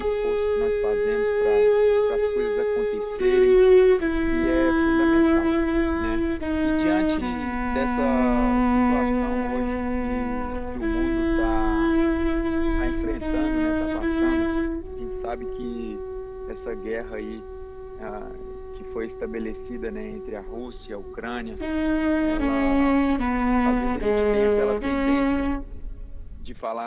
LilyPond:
\new Staff \with { instrumentName = "viola" } { \time 4/4 \tempo 4 = 75 gis'1 | fis'4 e'2. | dis'4 b2.~ | b4. e'2~ e'8~ |
e'8 dis'4 e'4 fis'4.~ | fis'1~ | fis'2. dis'4 | cis'4 b4 gis4 cis'4 | }